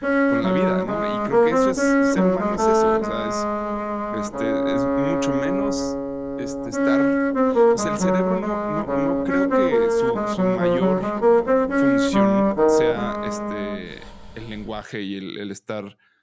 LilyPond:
\new Staff \with { instrumentName = "bassoon" } { \time 4/4 \tempo 4 = 139 cis'4 fis4 gis4 ais8 c'8 | cis'4 fis8 gis8 a4 gis4~ | gis2 cis2~ | cis2.~ cis8 cis'8~ |
cis'4 c'8 ais8 gis8 fis4 gis8~ | gis8 cis4 cis'8 c'8 ais4 gis8 | fis8 f8 fis8 gis8 ais8 c'8 cis'4 | g4 dis4 gis2 | }